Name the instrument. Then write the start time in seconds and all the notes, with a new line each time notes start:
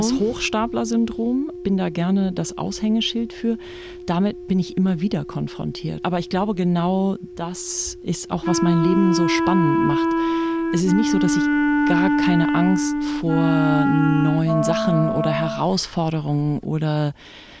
clarinet
0.00 F4
8.42 E4
10.83 D4
13.23 C#4
14.43 A3